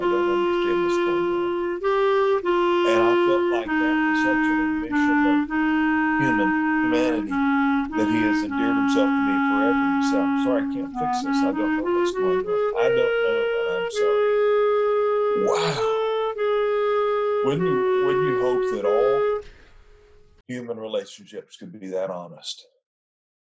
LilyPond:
\new Staff \with { instrumentName = "clarinet" } { \time 4/4 \tempo 4 = 99 f'2. g'4 | f'2 dis'2 | d'4 dis'2. | cis'4 dis'4 cis'2~ |
cis'2 b8 cis'8 dis'8 f'8 | fis'8 gis'8 ais'2 gis'4~ | gis'2 a'4 gis'4~ | gis'4 fis'2 gis'4 | }